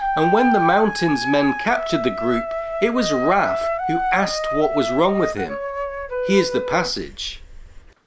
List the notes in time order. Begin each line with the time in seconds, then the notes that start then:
0.00 G5
0.82 G#5
1.67 E5
2.92 D#5
3.36 E5
3.78 F#5
4.19 D#5
4.61 E5
5.03 D#5
5.36 F#5
5.47 C#5
6.09 B4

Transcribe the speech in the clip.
and when the Mountains men captured the group, it was Raff who asked what was wrong with him. Here's the passage.